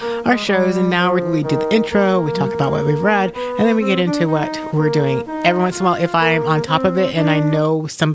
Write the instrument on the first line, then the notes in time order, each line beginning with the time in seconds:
bassoon
0.00 A#3
0.25 G#3
0.47 G3
0.97 F3
1.42 D#3
1.90 A#3
3.33 B3
3.79 C4
4.05 D4
4.26 D#4
4.77 A#3
5.25 D#4
5.70 F4
6.19 A#3
6.66 C4
7.15 D4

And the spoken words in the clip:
our shows, and now we do the intro, we talk mm-hmm. about what we've read, and then we get into what we're doing. Every once in a while, if I'm on top of it and I know some